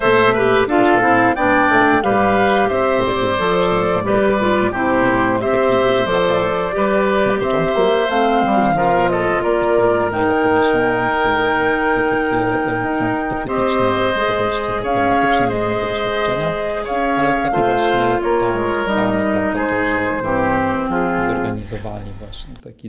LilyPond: <<
  \new Staff \with { instrumentName = "flute" } { \time 4/4 \tempo 4 = 89 e''4 f''4 g''4 f''4 | e''8 d''2~ d''8 c''4 | e''4 d''2 e''4 | f''4. dis''8 d''4 g''4~ |
g''1 | dis''2 f''4 dis''4~ | dis''4 f''2 cis''4 | dis''4 c''2 gis'4 | }
  \new Staff \with { instrumentName = "oboe" } { \time 4/4 c''8 b'8 a'4 d''4 b'4 | c''2 b'4 g'4 | c''2 b'4 c''4~ | c''4 ais'8 a'8 ais'2~ |
ais'1 | c''2 cis''4 c''4~ | c''4 cis''4 c''4 ais'4~ | ais'4 gis'4 g'4 f'4 | }
  \new Staff \with { instrumentName = "clarinet" } { \time 4/4 a'8 g'8 f'8 e'8 d'4 g'4~ | g'4 a'4 g'8 f'8 e'4 | g'4 a'4 g'2 | c'4 f'2 dis'4~ |
dis'1 | g'4 gis'2.~ | gis'2 f'2 | dis'2 c'2 | }
  \new Staff \with { instrumentName = "bassoon" } { \time 4/4 a4 d'8 c'8 b8 a8 g4 | c'4 f4 g4 c4 | c'4 f4 g4 c'8 ais8 | a8 g8 f4 ais4 dis4~ |
dis2. dis'4 | c'4 gis4 cis'4 gis4~ | gis4 cis'4 a4 ais8 gis8 | g4 gis4 e4 f4 | }
>>